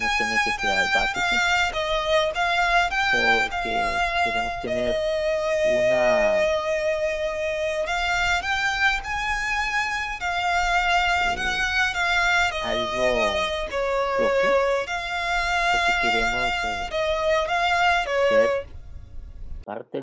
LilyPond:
\new Staff \with { instrumentName = "violin" } { \time 4/4 \tempo 4 = 103 gis''4 g''4 f''4 dis''4 | f''4 g''4 f''2 | dis''1~ | dis''4. f''4 g''4 gis''8~ |
gis''4. f''2 fis''8~ | fis''8 f''4 dis''2 cis''8~ | cis''4. f''2~ f''8~ | f''4 dis''4 f''4 cis''4 | }